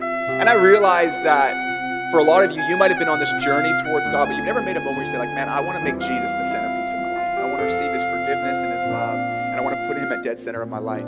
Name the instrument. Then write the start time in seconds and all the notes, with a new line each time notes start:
trumpet
0.00 E5
0.81 F#5
2.56 G#5
2.97 F#5
3.40 F5
3.84 F#5
4.24 G#5
6.00 F5